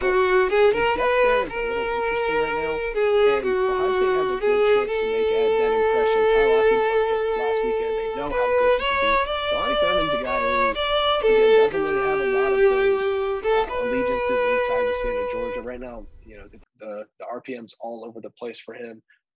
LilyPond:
\new Staff \with { instrumentName = "violin" } { \time 4/4 \tempo 4 = 123 fis'4 gis'8 ais'8 b'4 ais'4~ | ais'2 gis'4 fis'4~ | fis'4 gis'4 a'2~ | a'1~ |
a'4 b'4 cis''4 d''4~ | d''4 cis''4 d''4 a'4 | g'2.~ g'8 a'8 | b'1 | }